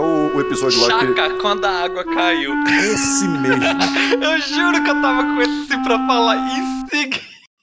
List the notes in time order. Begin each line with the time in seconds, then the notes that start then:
0.00 F#4
2.03 E4
2.44 D4
2.83 C#4
4.49 D4
5.67 C4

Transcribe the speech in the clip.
o, o episódio lá que... Chaca, quando a água caiu. Esse mesmo. Eu juro que eu tava com esse assim pra falar em seguida.